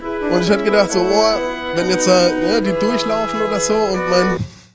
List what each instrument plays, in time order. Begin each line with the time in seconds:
0.00 cello E4, bassoon E4, horn G#4, oboe B4
0.20 bassoon D4
0.45 bassoon C#4, oboe E5
0.66 bassoon B3
0.88 bassoon A3, horn C#5, oboe F#5
1.31 bassoon B3, horn B4
1.76 bassoon B2, cello D#4
2.62 bassoon E3, cello G#4, oboe E5
3.93 bassoon B3, cello F#4, oboe D5
4.18 horn A4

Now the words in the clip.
Und ich hatte gedacht, so, oh, wenn jetzt da ja, die durchlaufen oder so und mein